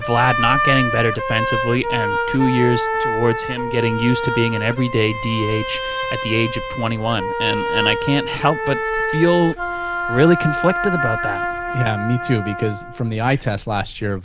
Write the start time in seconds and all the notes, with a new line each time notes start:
0.00 D5
1.17 C5
1.82 A#4
2.38 A4
3.56 A#4
4.76 C5
7.17 A#4
8.39 A4
9.56 F4